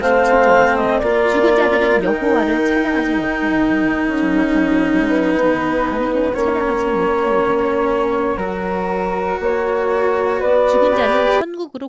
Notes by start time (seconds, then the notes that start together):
0.00 A3 C4 C5 F5
0.76 D#5
0.98 A#3 F4 A#4 D5
2.00 D#3 D#4 G5
3.08 D#4
4.06 C#4 F#5
5.08 B4
5.34 B3
6.34 A#3 C#4 C#5
8.36 F#3 F#4 A#4
9.39 A#3 C#5
10.40 B3 B4 D5
10.93 G4